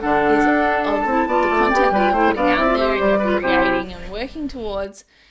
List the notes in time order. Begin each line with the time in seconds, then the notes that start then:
0.00 D3 D4 A4 F#5
0.44 D4
0.87 A5
1.05 C4 E4
1.26 B3 F4 D5
1.50 A3
1.69 B3 G4 G5
1.91 G3 F4 B4
2.11 A3 E4 C5
2.35 B3 D4 D5 F5
2.55 C4 E4 E5
2.67 F4
2.77 G4 C5
2.98 G3 D5
3.18 F4 B4
3.40 C3 E4 G4 C5